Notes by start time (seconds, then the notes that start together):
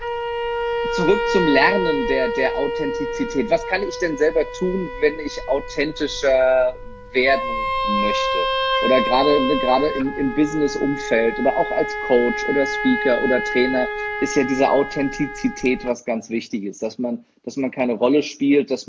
0.00 A#4
3.75 B4
7.24 C5
10.04 G#4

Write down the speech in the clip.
zurück zum Lernen der, der Authentizität. Was kann ich denn selber tun, wenn ich authentischer werden möchte? Oder gerade, ne, gerade im, im Business-Umfeld oder auch als Coach oder Speaker oder Trainer ist ja diese Authentizität was ganz Wichtiges, dass man, dass man keine Rolle spielt, dass